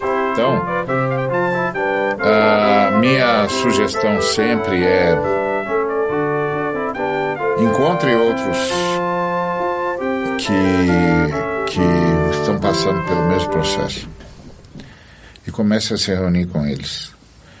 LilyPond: <<
  \new Staff \with { instrumentName = "trumpet" } { \time 4/4 \tempo 4 = 138 c''4. d''8 e''8 f''16 g''16 a''4 | g''4 f''4 e''4 d''4 | c''4 e''4 fis''2 | e''4. d''2~ d''8 |
g''4 f''8 g''2~ g''8 | a''2. g''4 | a''8 g''8 f''4 e''4 d''4~ | d''4 c''2 b'4 | }
  \new Staff \with { instrumentName = "horn" } { \time 4/4 g'4 a'8 b'8 c''2 | b'4 a'4 g'8 c''4 b'8 | g'4 c''8 b'8 a'4 b'4~ | b'4 a'2. |
g'4 c''4 d''4 c''4~ | c''2.~ c''8 ais'8 | a'2~ a'8 g'8 fis'4~ | fis'4 g'4 a'4 g'4 | }
  \new Staff \with { instrumentName = "trombone" } { \time 4/4 e'4 f'4 g'4 f'8 e'8 | d'4 c'8 d'8 e'8. f'16 g'4 | e'4 a'8 g'8 fis'8 e'8 d'4~ | d'4 cis'4 fis'4. e'8 |
d'4 f'2 e'4 | f'2. g'4 | e'4 d'4 cis'4 a4~ | a4 e'4 d'2 | }
  \new Staff \with { instrumentName = "tuba" } { \time 4/4 c'4 f4 c4 f4 | g4 a8 b8 c'4 g4 | c'4 a4 d'8 cis'8 b8 a8 | g4 a4 d4 d'8 c'8 |
b4 a4 ais4 c'4 | f2 f'4 c'4 | cis'4 d'4 a4 d4~ | d4 e4 fis4 g4 | }
>>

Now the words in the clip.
Então, a minha sugestão sempre é encontre outros que, que estão passando pelo mesmo processo e comece a se reunir com eles